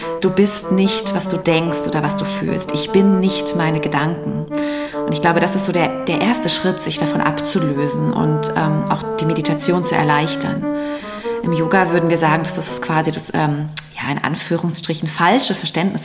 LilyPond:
\new Staff \with { instrumentName = "bassoon" } { \time 4/4 \tempo 4 = 147 e8 fis8 gis8 e8 a8 g8 fis8 e8 | d4 g4 fis8 d8 a4 | d2. d'4 | d4 g4 c'4 d'8 dis'8~ |
dis'4 d'4. c'8 b4 | a4 g4 a4 d'8 cis'8 | b4 cis'4 d'4 gis8 ais8 | b4 e4 fis4 b,4 | }